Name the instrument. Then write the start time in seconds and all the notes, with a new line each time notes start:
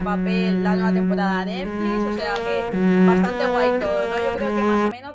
cello
0.00 F#3
1.64 G#3
2.18 A#3
2.72 F#3
3.25 B3
3.84 A#3
4.38 G#3